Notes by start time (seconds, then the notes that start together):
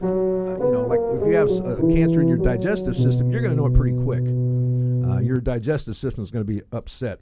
0.01 F#3
0.60 B3
0.89 A#3
1.20 G#3
1.48 F#3
1.78 E3
2.38 F#3
2.97 B2